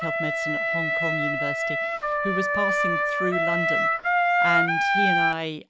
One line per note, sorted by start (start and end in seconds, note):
0.00 2.00 E5
2.01 3.31 D5
3.31 3.98 E5
4.04 4.67 F5
4.67 5.33 G5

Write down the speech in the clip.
health medicine at Hong Kong University, who was passing through London. And he and I